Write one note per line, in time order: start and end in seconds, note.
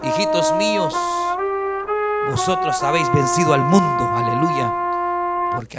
0.00 0.92 D#4
0.92 1.37 F4
1.37 1.84 G4
1.87 2.34 G#4
2.36 2.80 F#4
2.80 5.61 F4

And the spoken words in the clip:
hijitos míos, vosotros habéis vencido al mundo, aleluya, porque